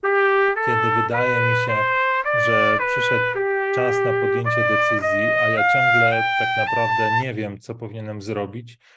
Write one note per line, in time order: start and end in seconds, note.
0.03 0.55 G4
0.55 1.11 A4
1.12 1.68 B4
1.68 2.23 C5
2.24 2.79 D5
2.79 3.34 B4
3.35 4.44 G4
4.44 5.00 D5
5.01 5.56 D#5
5.57 6.11 F5
6.11 6.67 G5
6.67 7.22 A5